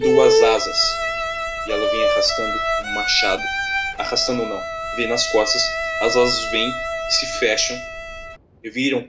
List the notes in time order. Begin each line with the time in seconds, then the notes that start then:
0.01 A4
0.56 E5
1.68 D5
2.28 E5
2.83 F#5
3.37 G5
3.98 E5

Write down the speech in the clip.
duas asas e ela vem arrastando um machado. Arrastando não, vem nas costas. As asas vêm, se fecham, viram